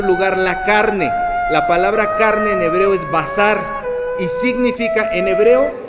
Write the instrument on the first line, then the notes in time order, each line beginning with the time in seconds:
flute
0.00 F#5
0.98 F5
1.92 D#5
2.86 C#5
3.82 B4
4.77 E5